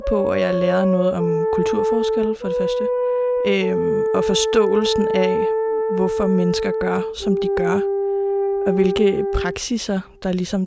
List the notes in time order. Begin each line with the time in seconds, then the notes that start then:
0.00 C#5
1.17 A4
2.40 B4
3.59 A4
7.19 G4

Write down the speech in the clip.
på, at jeg lærte noget om kulturforskel for det første. Øhm, og forståelsen af, hvorfor mennesker gør, som de gør. Og hvilke praksiser, der ligesom